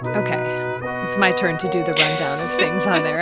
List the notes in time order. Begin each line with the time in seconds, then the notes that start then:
0.00 B2 D#4 F#4 B4
0.80 B3 F#4 B4 D#5
1.60 A#3 C#5 F#5
2.38 B3 B4 D5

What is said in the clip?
Hmm. Okay. It's my turn to do the rundown of things on there.